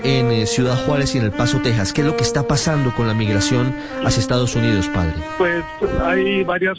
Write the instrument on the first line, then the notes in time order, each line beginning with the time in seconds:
double bass
0.00 A#3
0.69 C4
1.32 D4
1.95 A#3
2.61 D#4
3.24 D4
3.88 C4
4.54 D4
5.17 D#4
5.85 C4